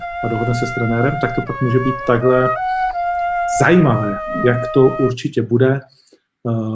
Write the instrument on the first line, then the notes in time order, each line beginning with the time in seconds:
flute
0.00 F5
1.46 C#5
2.19 D#5
2.55 F#5
2.92 F5
3.66 D#5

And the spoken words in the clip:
a dohodne se s trenérem, tak to pak může být takhle zajímavé, jak to určitě bude